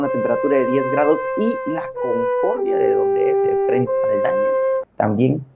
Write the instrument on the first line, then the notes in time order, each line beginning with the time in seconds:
horn
0.01 C5
1.95 B4
2.57 G4
3.86 C5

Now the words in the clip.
una temperatura de 10 grados y la Concordia, de donde es Efren Saldaña, también